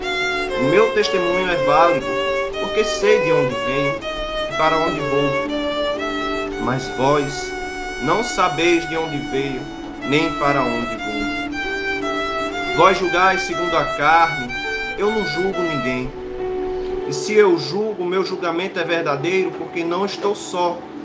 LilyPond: \new Staff \with { instrumentName = "violin" } { \time 4/4 \tempo 4 = 120 f''4 c''4 cis''4 c''4 | cis''4 dis''4 b'4 cis''4 | dis''4 e''4 cis''4 d''4 | e''4 fis''2.~ |
fis''1 | e''2 f''4 g''4 | e''4 f''4 g''4 e''4 | fis''4 g''4 fis''4 e''4 | }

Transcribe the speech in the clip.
o meu testemunho é válido, porque sei de onde venho e para onde vou. Mas vós não sabeis de onde veio, nem para onde vou. Vós julgais segundo a carne, eu não julgo ninguém. E se eu julgo, meu julgamento é verdadeiro, porque não estou só,